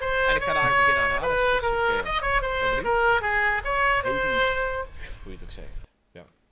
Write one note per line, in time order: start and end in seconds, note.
0.00 0.39 C5
0.39 1.21 C#5
1.22 1.62 B4
1.62 2.02 A#4
2.05 2.21 D#5
2.21 2.41 C#5
2.41 2.82 C5
2.84 3.21 A#4
3.21 3.62 G#4
3.64 4.03 C#5
4.03 4.84 C5